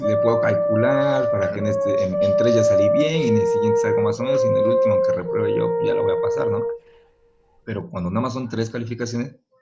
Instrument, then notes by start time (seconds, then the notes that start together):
horn
0.00 D5
1.58 C#5
2.11 D5
3.13 A#4
4.17 C5
5.25 A#4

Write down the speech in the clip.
Le puedo calcular para que en, este, en, en, tres ya salí bien y en el siguiente salgo más o menos y en el último, aunque repruebe yo, ya lo voy a pasar, ¿no? Pero cuando nada más son tres calificaciones,